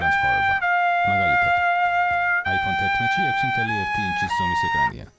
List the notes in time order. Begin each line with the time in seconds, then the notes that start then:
0.00 G5
0.60 F5
2.44 G5
3.67 G#5
4.29 A#5